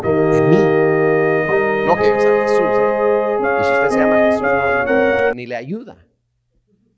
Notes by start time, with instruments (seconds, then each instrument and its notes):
0.00 tuba D#3, trombone A#3, horn G4, trumpet D#5
1.44 tuba G3, trombone D#4, horn A#4
1.96 tuba G#3, trombone G#4, horn C5
3.39 tuba C#4, horn C#5, trumpet F5
3.90 tuba C4, trumpet D#5, horn D#5
4.40 tuba C#4, horn C#5, trumpet F5
4.85 tuba C4, trombone A#4, trumpet F#5
5.10 tuba A#3